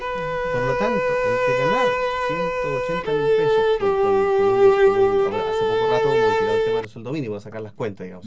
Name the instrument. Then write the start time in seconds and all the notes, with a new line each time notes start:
violin
0.00 B4
3.04 A4
3.79 G4
5.31 A4